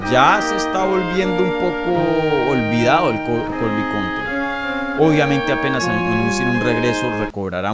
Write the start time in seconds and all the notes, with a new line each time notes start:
0.00 C4 D#4 G4 D#5
0.38 A#3
0.77 G#3 C5 F5
1.17 A#3 D4 A#4
1.92 D#3 D#4 G5
3.47 C4 G#4 D#5
4.24 C#4 F5
4.62 C4
5.00 A#3 C#5 G5
5.41 D#4
5.78 F3 F4 G#5
6.16 G3
6.53 G#3 D#4 C5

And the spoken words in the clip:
ya se está volviendo un poco olvidado el Colby Covington. Obviamente apenas anuncien un regreso recobrará